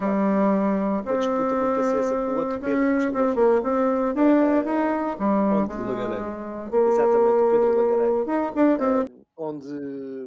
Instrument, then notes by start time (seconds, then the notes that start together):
bassoon
0.00 G3
1.05 C4
2.60 C#4
3.13 C4
3.35 A#3
3.63 C4
4.14 D4
4.65 D#4
5.19 G3
5.67 G#3
6.71 A#3
8.25 D#4
8.55 D4
8.78 C4